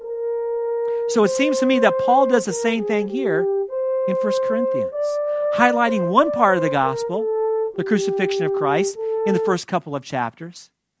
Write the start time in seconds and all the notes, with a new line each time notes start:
0.00 A#4
1.22 C5
2.47 A#4
2.76 G#4
3.07 G4
3.68 C5
4.92 D5
5.84 C5
6.17 D5
6.47 C5
6.82 A#4
7.11 A4
7.74 G4
8.95 A4